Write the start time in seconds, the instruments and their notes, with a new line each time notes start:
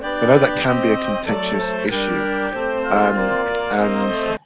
0.00 bassoon B3, cello D4, oboe G4, clarinet D5
0.65 cello C4, bassoon C4, clarinet D#5
1.24 bassoon F#3, cello A3, oboe A4, clarinet D5
1.58 clarinet C5
1.89 bassoon G3, cello D4, oboe G4, clarinet A#4
2.51 bassoon A3, cello C4, clarinet C5
2.83 oboe F4
3.15 bassoon A#3, clarinet D5
3.48 cello A#3
3.76 bassoon C4, oboe C5, clarinet D#5
4.08 cello A3